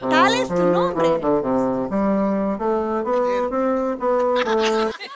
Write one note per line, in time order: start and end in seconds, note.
0.01 0.48 C3
0.48 0.94 F3
0.94 1.17 E3
1.21 1.42 D3
1.42 1.89 C3
1.90 2.58 G3
2.58 3.03 A3
3.03 3.49 B3
3.49 3.96 C4
3.99 4.44 B3
4.44 4.90 A3